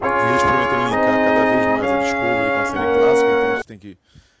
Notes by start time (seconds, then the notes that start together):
0.00 C#4 F4 G#4 C#5
0.90 C4 D#4 D#5
1.79 C#4 F5
2.74 A#3 A#4 F#5